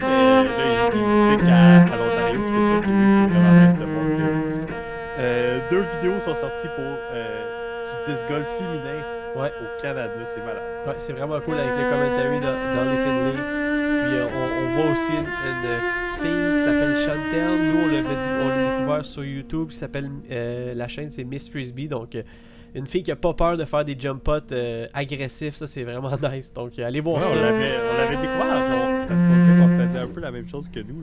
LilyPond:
\new Staff \with { instrumentName = "cello" } { \time 4/4 \tempo 4 = 64 c'8 ais8 gis8 f8 ais8 gis8 g8 f8 | dis4 ais2.~ | ais1~ | ais16 b4 c'4 d'4 e'8.~ |
e'16 f'4 d'4 dis'4 c'8.~ | c'16 ais2.~ ais8.~ | ais1~ | ais4 a8 ais8 c'4 f4 | }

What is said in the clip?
Mais là, ils, ils stickent à, à l'Ontario puis tout ça. Puis oui, c'est vraiment nice de voir que deux vidéos sont sorties pour du disc golf féminin au Canada. C'est malade. Ouais, c'est vraiment cool avec les commentaires d'Ollie Finley. Puis euh, on, voit aussi une, fille qui s'appelle Chantel. Nous, on l'a découvert sur YouTube, qui s'appelle euh, la chaîne, c'est Miss Frisbee. Donc, euh, une fille qui a pas peur de faire des jump pots agressifs, ça c'est vraiment nice. Donc, allez voir ça. On l'avait découvert parce qu'on disait qu'on faisait un peu la même chose que nous.